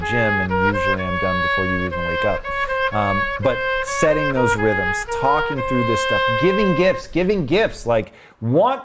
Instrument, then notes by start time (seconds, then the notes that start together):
oboe
0.00 G#4
0.49 A#4
0.72 C5
0.97 C#5
1.91 C5
2.43 C#5
2.67 C5
2.91 C#5
3.42 C5
3.86 C#5
4.09 C5
4.35 A#4
4.57 G#4
5.07 A#4
5.56 C5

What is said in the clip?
gym, and usually I'm done before you even wake up. Um, but setting those rhythms, talking through this stuff, giving gifts, giving gifts, like want